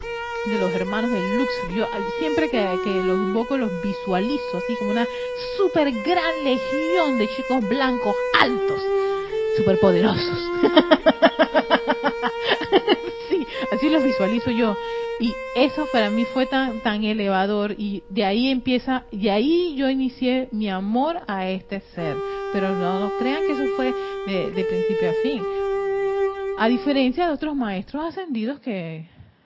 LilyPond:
\new Staff \with { instrumentName = "violin" } { \time 4/4 \tempo 4 = 71 ais'4 b'4 ais'4 fis'4 | b'2. c''4~ | c''4 b'4 g'4 a'4 | f'4 ais'2. |
c''4 ais'4 c''2 | ais'1~ | ais'2 g'2~ | g'4 a'4 g'2 | }